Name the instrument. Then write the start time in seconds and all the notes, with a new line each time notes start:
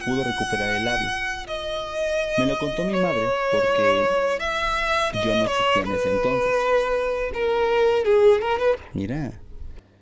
violin
0.00 F#5
1.47 D#5
2.93 C#5
4.39 E5
5.13 D#5
5.46 C#5
5.85 B4
7.34 A#4
8.04 G#4
8.41 A#4
8.58 B4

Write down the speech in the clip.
pudo recuperar el habla. Me lo contó mi madre porque yo no existía en ese entonces. Mira,